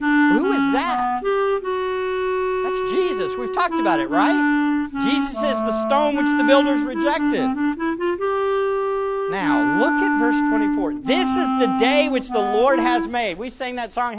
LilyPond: \new Staff \with { instrumentName = "clarinet" } { \time 4/4 \tempo 4 = 147 d'4 cis'4 b4 g'4 | fis'1~ | fis'4 e'4 d'2 | cis'4 a2 d'4~ |
d'4 e'8 d'8 c'8 d'8 e'8 f'8 | g'2. d'4~ | d'2. c'4~ | c'2 b4 e'4 | }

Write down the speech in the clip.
Well, who is that? That's Jesus. We've talked about it, right? Jesus is the stone which the builders rejected. Now, look at verse 24. This is the day which the Lord has made. We sang that song.